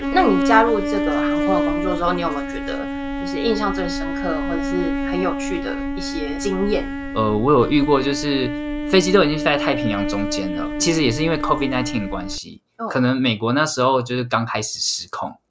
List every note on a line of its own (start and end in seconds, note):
0.00 0.65 C#4
0.65 2.03 D4
2.04 7.56 C#4
7.60 12.38 D4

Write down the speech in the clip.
那你加入这个航空的工作之后，你有没有觉得就是印象最深刻或者是很有趣的一些经验？呃，我有遇过，就是 飞机都已经飞在太平洋中间了，其实也是因为 COVID nineteen 关系，哦，可能美国那时候就是刚开始失控。